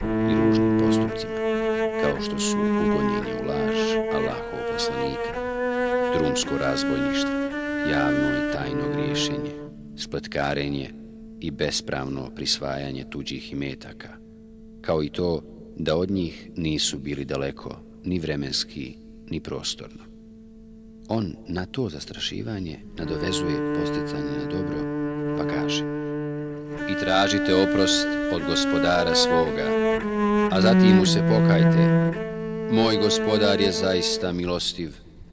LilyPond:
\new Staff \with { instrumentName = "cello" } { \time 4/4 \tempo 4 = 56 a,4 a4 gis4 a4 | ais4 b4 cis'4 d'4 | d4 a2.~ | a1~ |
a1~ | a4. d2~ d8~ | d4 d'4. cis'8 b8 a8 | gis8 fis8 e4 a2 | }